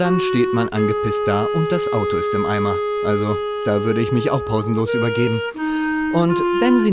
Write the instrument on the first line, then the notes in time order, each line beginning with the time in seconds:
clarinet
0.00 F#4
0.71 G#4
4.85 A#4
5.54 D#4
6.26 F4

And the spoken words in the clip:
dann steht man angepisst da und das Auto ist im Eimer. Also, da würde ich mich auch pausenlos übergeben. Und wenn sie